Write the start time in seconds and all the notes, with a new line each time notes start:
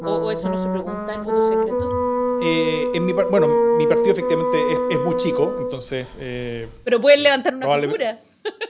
0.00 E3
0.41 F#3
0.85 G#3
1.26 A3
1.67 B3
3.34 A#3
4.17 B3